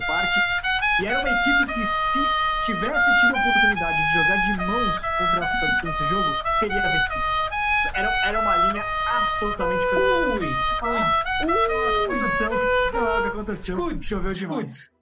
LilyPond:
\new Staff \with { instrumentName = "oboe" } { \time 4/4 \tempo 4 = 144 f''4. fis''8 gis''8 fis''8 f''4 | dis''2. f''4 | g''4 gis''2 dis''4 | e''4 fis''4 dis''4. e''8 |
fis''4 dis''4 gis''4 fis''4 | e''4 dis''2 b'4~ | b'4 dis''4 e''4 fis''8 e''8 | dis''4 cis''4 b'4 ais'4 | }